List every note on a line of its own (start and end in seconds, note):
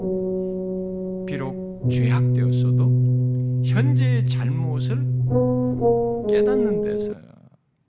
0.00 1.83 F#3
1.83 5.29 B2
5.30 5.76 B3
5.81 6.22 A#3
6.22 7.13 G#3